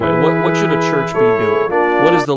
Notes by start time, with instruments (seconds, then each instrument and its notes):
0.00 tuba E3, trombone E4, horn G#4, trumpet B4
1.13 tuba A3, horn A4, trumpet C#5
1.38 horn G#4
1.68 tuba A#3, trombone D4, horn F4, trumpet D5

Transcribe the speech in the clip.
way? What what should a church be doing? What has the